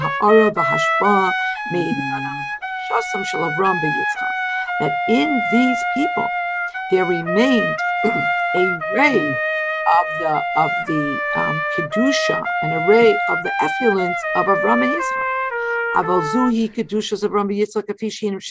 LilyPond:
\new Staff \with { instrumentName = "trumpet" } { \time 4/4 \tempo 4 = 116 cis''8 dis''8 e''4 fis''4 gis''4~ | gis''4 fis''2 gis''4 | fis''4 f''2.~ | f''4 fis''4 dis''4 f''4~ |
f''4 dis''2. | f''4 d''2 dis''4 | f''2 g''4 f''8 dis''8 | d''4 c''4 ais'4 a'4 | }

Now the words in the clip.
Ha'ara V'Hashba Me'idyanam Shasam Shalavram B'Yitzchak. That in these people there remained a ray of the of the um, kedusha, an array of the effluence of Avram and Yitzchak.